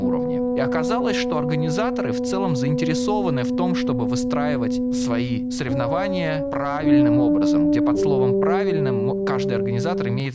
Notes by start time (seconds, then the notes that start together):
0.00 B3
5.68 C#4
6.82 D4
7.93 G3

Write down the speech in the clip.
уровне. И оказалось, что организаторы в целом заинтересованы в том, чтобы выстраивать свои соревнования правильным образом, где под словом правильным каждый организатор имеет